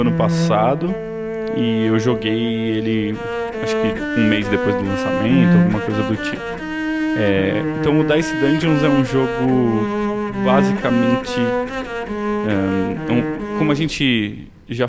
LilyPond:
\new Staff \with { instrumentName = "cello" } { \time 4/4 \tempo 4 = 139 e2 a2~ | a2.~ a16 ais8.~ | ais16 a4 d'4 b4 c'8.~ | c'16 f4 ais8 c'8 d'8 ais8 dis'8.~ |
dis'4 dis2 dis'4 | c'4 ais4 gis2 | g4 c'4 b4 c'8 ais8 | gis4 ais4 dis4 gis4 | }